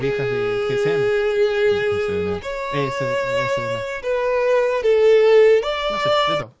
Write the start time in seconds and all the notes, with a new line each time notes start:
0.00 G#4
2.42 C#5
4.02 B4
4.82 A4
5.62 D5